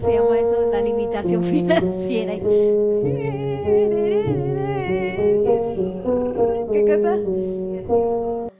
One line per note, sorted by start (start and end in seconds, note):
0.02 1.23 A#3
1.23 1.79 F3
1.79 2.40 F#3
2.42 3.02 G#3
3.02 3.63 C#3
3.63 4.24 G#3
4.26 4.86 C#3
4.86 5.16 F#3
5.17 5.45 G#3
5.45 5.75 A#3
5.75 6.04 F#3
6.04 6.35 B3
6.37 6.67 A#3
6.67 7.24 G#3
7.24 7.85 F#3
7.88 8.49 A#3